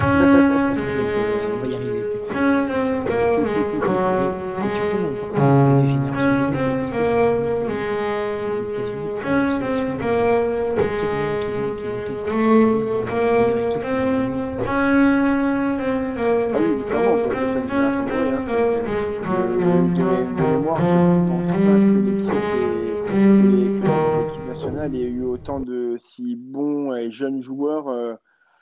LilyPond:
\new Staff \with { instrumentName = "double bass" } { \time 4/4 \tempo 4 = 78 cis'4 gis2 cis'8 c'8 | ais8 gis8 fis4 gis4 cis4 | cis'8 c'8 ais4 gis2 | cis'8 c'8 ais4 gis2 |
a4 ais4 c'4 cis'4~ | cis'8 c'8 ais8 gis8 ais8 c'8 cis'8 c'8 | ais8 gis8 fis8 f8 fis8 dis8 f4 | g4 gis4 g4 dis4 | }